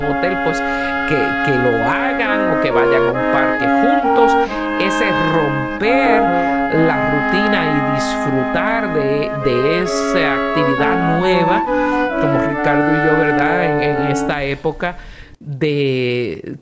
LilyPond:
<<
  \new Staff \with { instrumentName = "flute" } { \time 4/4 \tempo 4 = 134 f''1~ | f''4 dis''4 cis''4 dis''4 | f''4 g''4 gis''2~ | gis''4 f''2 dis''4~ |
dis''1~ | dis''2 e''2 | fis''4 a''4 gis''8 fis''8 e''4 | fis''1 | }
  \new Staff \with { instrumentName = "oboe" } { \time 4/4 gis'1~ | gis'2 ais'4 gis'4~ | gis'4 ais'4 c''2~ | c''4 gis'2.~ |
gis'1~ | gis'4 c''4 cis''2~ | cis''2 b'4. a'8~ | a'1 | }
  \new Staff \with { instrumentName = "clarinet" } { \time 4/4 cis'1~ | cis'4 dis'4 f'4 dis'4 | cis'2 dis'2~ | dis'4 cis'2 c'4~ |
c'1~ | c'4 gis'2. | cis'4 fis'8 e'8 d'4 e'4 | d'2. cis'4 | }
  \new Staff \with { instrumentName = "bassoon" } { \time 4/4 cis1 | cis'4 c'4 ais4 c'4 | cis'4 ais4 gis2~ | gis4 cis8 dis8 f8 cis8 gis4~ |
gis1~ | gis2 cis'4. b8 | a8 gis8 fis4 b4 cis'4 | d'2 d2 | }
>>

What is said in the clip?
hotel, pues que, que lo hagan o que vayan a un parque juntos. Ese romper la rutina y disfrutar de, de esa actividad nueva, como Ricardo y yo, ¿verdad? En, en esta época de